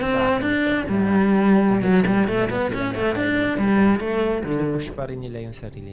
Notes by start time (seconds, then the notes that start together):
0.00 C4
0.41 D4
0.88 G3
1.81 F#3
2.06 G3
2.27 A3
2.50 B3
2.74 C#4
2.95 A3
3.15 D4
3.58 G3
3.99 A3
4.43 D3